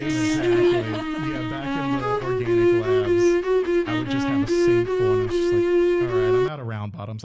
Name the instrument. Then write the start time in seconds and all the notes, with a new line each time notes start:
viola
0.01 D#4
0.41 F4
0.81 D#4
1.61 C#4
2.01 G#4
2.22 F#4
2.45 F4
2.83 F#4
3.04 F4
3.43 F#4
3.65 F4
3.86 D#4
4.04 C#4
4.47 F4
4.85 F#4
5.29 F4
6.08 F#4